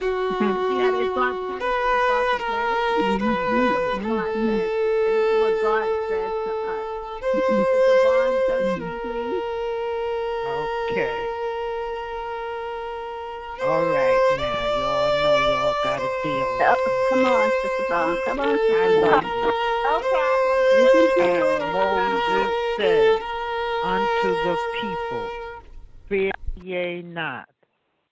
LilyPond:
\new Staff \with { instrumentName = "violin" } { \time 4/4 \tempo 4 = 75 fis'2 b'4 ais'4 | b'4 a'2.~ | a'4 c''2 ais'4~ | ais'1~ |
ais'4 c''4 d''2 | c''2. a'4 | ais'4 c''2 ais'4~ | ais'8 a'8 ais'2. | }